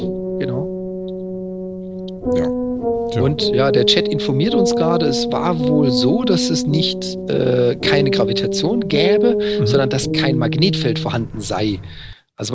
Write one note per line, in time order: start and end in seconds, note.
0.00 2.22 F#3
2.24 2.79 B3
2.81 3.36 A#3
3.37 4.48 G#3
4.48 5.58 A#3
5.58 6.68 B3
6.68 7.79 F#3
7.83 8.90 G3
8.90 10.01 G#3
10.02 11.13 D#3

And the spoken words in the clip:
genau. Tja. Und ja, der Chat informiert uns gerade, es war wohl so, dass es nicht äh, keine Gravitation gäbe, Mhm. sondern dass kein Magnetfeld vorhanden sei. Also